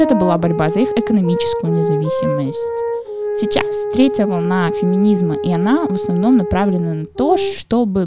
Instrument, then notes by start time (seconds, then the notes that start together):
horn
0.00 D#4
0.38 G#4
1.23 A#4
1.64 G#4
2.03 C5
2.45 A#4
3.05 G#4
7.15 G4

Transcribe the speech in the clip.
это была борьба за их экономическую независимость. Сейчас третья волна феминизма, и она в основном направлена на то, чтобы